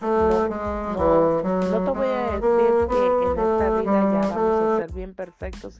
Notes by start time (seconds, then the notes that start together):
0.01 A3
0.49 G#3
0.96 E3
1.43 F#3
1.93 G#3
2.40 A#3
2.87 B3
3.35 A3
3.84 G3
4.34 A3